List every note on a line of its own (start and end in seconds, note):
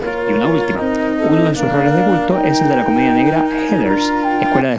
0.00 0.77 A#3
0.00 0.78 F4
0.00 1.16 A#4
0.00 0.76 C#5
0.76 1.55 C4
0.76 1.54 D#4
0.76 1.53 D#5
1.16 1.54 A4
1.54 2.30 A#3
1.54 2.31 D4
1.54 4.62 A#4
1.54 2.32 F5
2.30 3.84 D#4
2.30 3.47 G5
3.47 3.85 G#5
3.85 4.62 D4
3.85 4.62 F4
3.85 4.23 A#5
4.23 4.62 G5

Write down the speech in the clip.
Y una última. Uno de sus roles de culto es el de la comedia negra Heathers, Escuela de